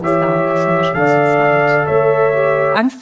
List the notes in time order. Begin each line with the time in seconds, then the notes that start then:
0.00 E3 G4 C#5 E5
0.94 D3 A4 D5 F5
1.86 A3 C#5 E5
2.33 G4